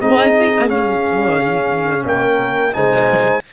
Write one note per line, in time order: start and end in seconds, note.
0.00 0.68 C4
0.00 0.67 D#4
0.00 2.07 G#4
0.00 0.68 D#5
0.67 2.72 C#4
0.67 2.05 C#4
0.67 2.05 F5
2.05 2.73 A#3
2.05 2.75 A#4
2.05 2.73 G5
2.72 3.40 G#3
2.72 3.40 D#4
2.72 3.40 C5
2.72 3.40 G#5